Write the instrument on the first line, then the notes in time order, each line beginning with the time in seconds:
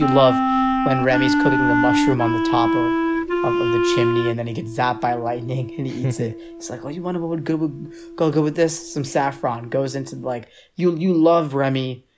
clarinet
0.00 C4
1.09 D4
2.16 E4
3.27 F4
4.33 E4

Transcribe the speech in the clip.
You love when Remy's cooking the mushroom on the top of. Of, of the chimney and then he gets zapped by lightning and he eats it. It's like, oh, you want to go good with, go good with this? Some saffron goes into like you you love Remy